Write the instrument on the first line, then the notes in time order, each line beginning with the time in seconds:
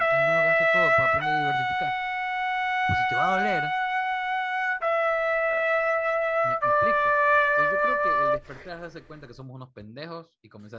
trumpet
0.00 E5
1.21 F#5
4.81 E5
6.61 D5